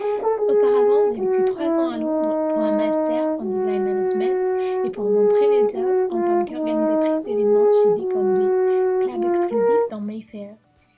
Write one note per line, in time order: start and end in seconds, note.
0.00 0.19 G#4
0.22 0.38 A4
0.38 1.14 G#4
1.17 1.55 F#4
1.55 1.91 E4
1.91 3.41 D#4
3.41 4.93 F#4
4.95 5.71 G#4
5.73 6.09 F#4
6.09 6.47 F4
6.48 7.24 D#4
7.24 7.98 G#4
7.98 9.12 F#4
9.12 9.50 F4
9.50 9.88 A#4